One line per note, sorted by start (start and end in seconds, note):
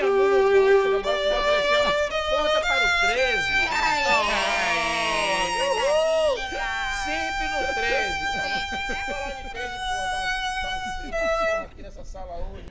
0.00 1.03 G4
1.03 2.09 D5
2.10 2.63 D#5
2.63 3.16 F5
3.17 3.70 G5
3.70 4.22 A5
4.22 6.35 A#5
6.35 9.54 G5
9.55 11.11 F#5
11.11 11.64 E5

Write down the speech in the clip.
anula o voto. Então bora, bora fazer assim, ó. Corta para o 13. Aê! Aê! Coisa linda! Sempre no 13. Tá bom? Sempre, né? Falar de 13, porra, tá um, tá um frio da porra aqui nessa sala hoje,